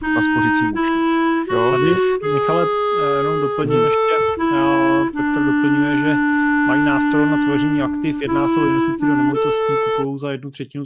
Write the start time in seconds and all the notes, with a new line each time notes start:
0.01 D#4
0.73 E4
1.46 F#4
2.20 G#4
3.67 A4
4.37 E4
5.12 D4
8.24 E4
8.98 D4
9.33 A4